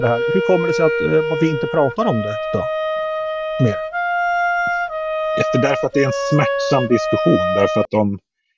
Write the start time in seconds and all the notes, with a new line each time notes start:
0.00 A#4
1.98 D#5
3.91 F5
4.88 D#5
5.92 C#5
6.89 D#5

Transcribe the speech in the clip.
det här, hur kommer det sig att eh, vi inte pratar om det då? Mer? För därför att det är en smärtsam diskussion. Därför att de,